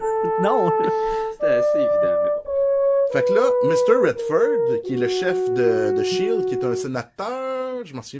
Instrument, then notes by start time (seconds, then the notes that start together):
horn
0.00 A4
1.40 D5
2.45 C#5
3.10 B4
4.15 A#4
4.84 F#4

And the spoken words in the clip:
non. C'était assez évident, mais bon. Fait que là, Mr. Redford, qui est le chef de, de SHIELD, qui est un sénateur, je m'en souviens